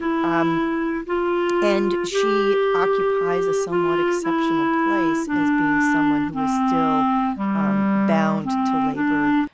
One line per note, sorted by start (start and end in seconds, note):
0.00 1.05 E4
1.06 2.11 F4
2.11 3.68 G4
3.68 4.21 F4
4.21 5.25 E4
5.25 6.31 D4
6.33 7.36 C4
7.36 8.41 G3
8.44 8.94 C4
8.94 9.47 D4